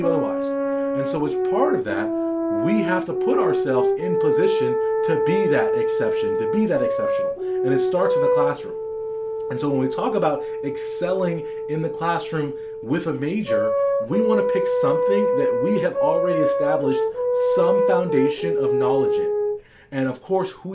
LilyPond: \new Staff \with { instrumentName = "horn" } { \time 4/4 \tempo 4 = 98 cis'2 fis'4 e'4~ | e'4 fis'4 g'8 a'4.~ | a'2. cis''4 | fis'4 b'4 a'2~ |
a'1~ | a'2 cis''4 b'4~ | b'2 cis''4. a'8 | b'4. a'8 gis'2 | }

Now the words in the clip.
you otherwise. And so, as part of that, we have to put ourselves in position to be that exception, to be that exceptional. And it starts in the classroom. And so when we talk about excelling in the classroom with a major, we want to pick something that we have already established some foundation of knowledge in. And of course, who